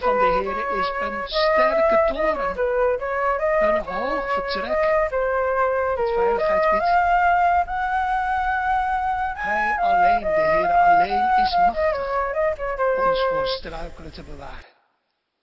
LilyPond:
\new Staff \with { instrumentName = "flute" } { \time 4/4 \tempo 4 = 141 b'4 cis''2 dis''4 | e''4 dis''8 cis''8 b'4 cis''4 | dis''4 cis''2 dis''4 | c''2 ais'4 dis''4 |
f''2 fis''2~ | fis''2 gis''4 f''4 | dis''4 f''4 fis''4 f''8 dis''8 | cis''4 dis''8 cis''8 c''2 | }